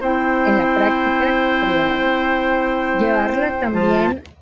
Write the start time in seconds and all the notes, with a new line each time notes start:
0.00 C4 E4 C5 G5
3.72 F3 F4 A5